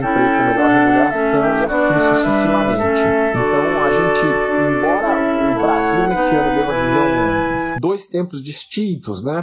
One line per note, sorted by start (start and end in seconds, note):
0.00 0.55 C#4
0.00 0.57 E4
0.00 1.39 A4
0.00 0.57 G5
0.55 1.10 D4
0.55 1.12 D4
0.55 1.10 F#5
1.10 1.68 A3
1.10 1.67 C#4
1.10 1.65 E5
1.41 1.67 G4
1.67 1.93 B3
1.67 2.79 D4
1.67 2.23 F#4
1.67 2.23 D5
1.93 2.21 A3
2.23 2.77 G3
2.23 2.78 B4
2.23 3.34 E5
2.77 3.33 A3
2.77 3.33 C#4
2.77 5.56 A4
3.33 4.46 D3
3.33 4.99 F#4
3.33 5.01 D5
4.46 5.01 D4
5.01 5.54 C#4
5.01 6.11 E4
5.01 5.57 E5
5.54 6.09 A3
5.54 6.09 C#5
5.54 6.68 F#5
6.09 6.67 B3
6.09 6.67 D#4
6.09 7.76 B4
6.67 7.78 E3
6.67 7.78 E4
6.67 7.78 G#5